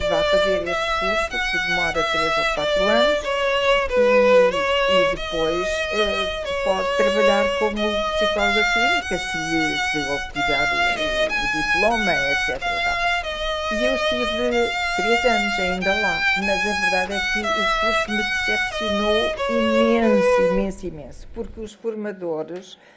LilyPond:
\new Staff \with { instrumentName = "violin" } { \time 4/4 \tempo 4 = 93 d''4 e''4 fis''4 e''4 | d''4 cis''4 b'4 cis''4 | dis''2 cis''2 | dis''4 f''4 fis''2 |
f''4 dis''8 gis''4 fis''4 f''8~ | f''8 dis''2 f''4.~ | f''8 g''4 gis''4 fis''8 e''4 | fis''4 dis''4 cis''4 b'4 | }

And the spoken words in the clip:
Vá fazer este curso que demora três ou quatro anos e, e depois uh, pode trabalhar como psicóloga clínica se, lhe, se obtiver o, o, diploma, etc. E, tal. e eu estive três anos ainda lá, mas a verdade é que o curso me decepcionou imenso, imenso, imenso, porque os formadores